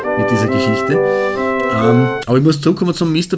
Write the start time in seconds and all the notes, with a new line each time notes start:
0.00 B3 D4 G4 D5
0.46 C4 E5
0.89 G3 B3 D5
1.32 C4 E5
1.57 B3
1.80 A3 A4 F#5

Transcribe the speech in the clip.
mit dieser Geschichte. Ähm, aber ich muss zurückkommen zum Mr.